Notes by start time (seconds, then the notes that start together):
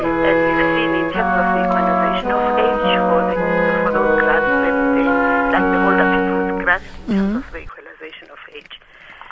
0.00 E3 E4 G#4 B4
0.58 C#5
1.13 F#3 A#3 F#4
1.67 E4
2.20 G#3 B3 D#4 B4
2.78 F#3 A#3
3.34 F3 G#3 G#4
3.91 D#3 F#4
4.45 C#3 C#4
5.04 F4
5.55 F#3 F#4 A#4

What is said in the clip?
and we've seen in terms of the equalization of age for the, the for those grants that they, like the older people's grant in mm-hmm. terms of the equalization of age.